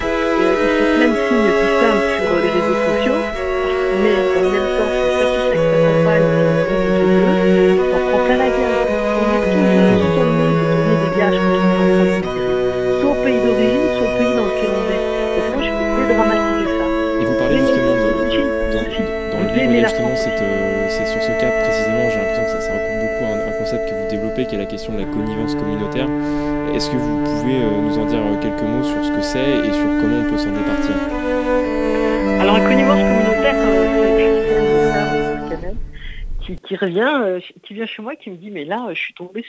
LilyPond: <<
  \new Staff \with { instrumentName = "violin" } { \time 4/4 \tempo 4 = 54 e''1 | dis''4 cis''2 dis''4~ | dis''4 cis''2 dis''4~ | dis''2 e''4 cis''4~ |
cis''4 e''2.~ | e''2~ e''8 fis''4.~ | fis''1~ | fis''4 e''2 fis''4 | }
  \new Staff \with { instrumentName = "violin" } { \time 4/4 b'4 cis''4 b'4 cis''4~ | cis''8 b'4. ais'4 b'4~ | b'2 ais'4 b'4~ | b'2. a'4~ |
a'1~ | a'1~ | a'1 | b'2 a'2 | }
  \new Staff \with { instrumentName = "viola" } { \time 4/4 gis'2. fis'4~ | fis'4 gis'4 fis'2 | gis'2 fis'2~ | fis'2 e'2~ |
e'4 cis'2.~ | cis'2~ cis'8 d'4.~ | d'1~ | d'2 cis'4 a4 | }
  \new Staff \with { instrumentName = "cello" } { \time 4/4 e'8 dis'8 cis'4 gis4 ais4 | b4 e4 fis4 b8 ais8 | gis8 fis8 e4 fis4 b,4~ | b,4 a4 gis4 a4~ |
a1~ | a2~ a8 d4.~ | d2 d'4. cis'8 | b8 a8 g4 a4 d4 | }
>>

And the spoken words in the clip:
il fait plein de signes d'islam sur les réseaux sociaux mais dans le même temps, s'il s'affiche avec sa compagne qui est une blonde aux yeux bleus, il s'en prend plein la gueule. On est toujours mhm. sommé de donner des gages quand on est enfant d'immigrés, soit au pays d'origine, soit au pays dans lequel on est. Donc moi, je veux dédramatiser ça. Et vous parlez justement de, dans, le livre, il justement euh, c'est sur ce cas précisément, j'ai l'impression que ça, recoupe beaucoup un, concept que vous développez, qui est la question de la connivence communautaire. Est-ce que vous pouvez euh, nous en dire euh, quelques mots sur ce que c'est et sur comment on peut s'en départir? Alors, la connivence communautaire, c'est un de mes frères, mon frère Kamel, qui, revient, euh, qui vient chez moi qui me dit, mais là, je suis tombée